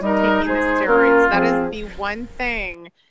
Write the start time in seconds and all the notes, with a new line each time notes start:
0.00 G3 D#4 A#4 D#5
0.44 G#3 G#4 C5
0.85 A#3 C#4 F4 A#4
1.28 F3 C4 G#4